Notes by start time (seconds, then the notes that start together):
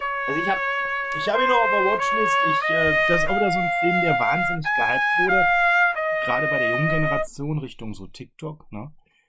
0.00 C#5
1.33 C5
1.98 C#5
2.61 D#5
3.27 F5
4.64 G#5
5.28 F5
5.95 D#5